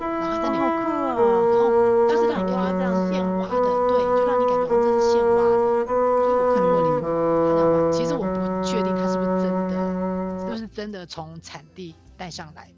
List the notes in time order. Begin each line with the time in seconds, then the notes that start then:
0.00 E4
1.16 A#3
2.34 F#3
3.49 B3
4.68 A#3
5.86 B3
7.01 E3
8.20 F#3